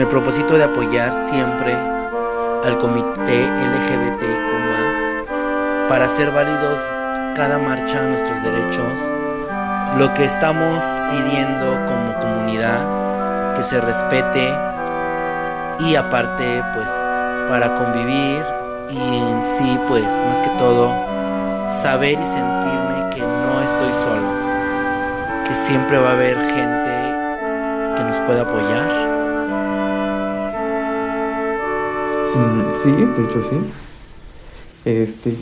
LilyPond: <<
  \new Staff \with { instrumentName = "flute" } { \time 4/4 \tempo 4 = 57 ais'4 f''4 d''4 ais'4 | c''4 d''4 e''2 | d''2 e''2 | b'4 d''4 cis''2 |
d''2 fis''4 g''8 fis''8 | e''4 fis''8 e''8 d''4 g''4~ | g''4 fis''4 e''4 d''4 | e''2 d''2 | }
  \new Staff \with { instrumentName = "oboe" } { \time 4/4 f'2. g'4 | a'4 g'2 a'4~ | a'4 g'2. | d'8 e'8 fis'4 g'4 fis'4~ |
fis'2 b'2~ | b'4 ais'4 fis'4 g'4 | a'2~ a'8 g'8 fis'4 | b'4 a'2. | }
  \new Staff \with { instrumentName = "clarinet" } { \time 4/4 d'4 c'4 ais8 c'8 d'4 | dis'4 d'4 c'2~ | c'4 b4 c'4 g8 a8 | b2.~ b8 ais8 |
b2 d'2 | cis'8 b8 cis'4 d'2 | e'4 d'4 cis'4 d'4~ | d'4 cis'4 fis'2 | }
  \new Staff \with { instrumentName = "bassoon" } { \time 4/4 ais4 a4 ais4 g4 | a4 b4 c'4 a4 | f8 d8 g4 c8 d8 e8 f8 | g4 fis4 e4 fis4 |
b,2 b4 e8 fis8 | g4 fis4 b2 | cis'4 d'4 a4 b8 a8 | g4 a4 d2 | }
>>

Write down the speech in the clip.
el propósito de apoyar siempre al comité LGBTIQ para hacer válidos cada marcha nuestros derechos. Lo que estamos pidiendo como comunidad, que se respete y aparte pues para convivir y en sí pues más que todo saber y sentirme que no estoy solo, que siempre va a haber gente que nos pueda apoyar. Mm, sí, de hecho sí. Este,